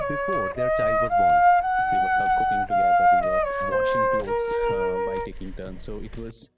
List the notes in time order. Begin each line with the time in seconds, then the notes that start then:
0.00 C#5
0.56 D#5
1.09 F5
1.61 F#5
2.69 F5
3.21 D#5
3.44 C#5
3.70 C5
4.26 A#4